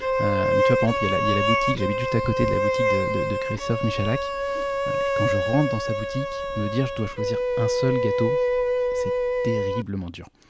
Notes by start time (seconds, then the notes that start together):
0.00 C5
0.87 C#5
1.77 C5
3.59 C#5
7.16 B4